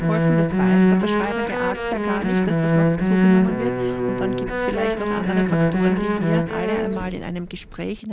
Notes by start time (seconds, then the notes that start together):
0.00 E3
0.51 F#3
1.01 G#3
1.24 A#3
1.50 B3
1.75 A#3
1.96 G#3
2.23 F#3
2.47 E3
3.00 F#3
3.48 B2
4.49 B3
4.73 A3
4.97 G#3
5.26 F#3
5.49 E3
5.72 F#3
5.97 G#3
6.21 E3
6.49 A3